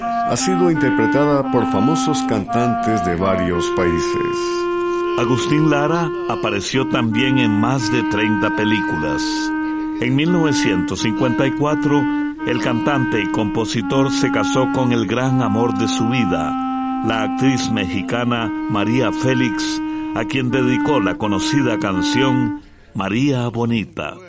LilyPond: \new Staff \with { instrumentName = "clarinet" } { \time 4/4 \tempo 4 = 85 ais8 c'8 d'4 c'4. ais8~ | ais8 a8 f'2.~ | f'4. dis'8 d'4 dis'4~ | dis'2~ dis'8 d'4 dis'8~ |
dis'8 d'4 dis'2 cis'8~ | cis'4. c'2~ c'8~ | c'2 dis'2~ | dis'4 d'4 dis'4 d'4 | }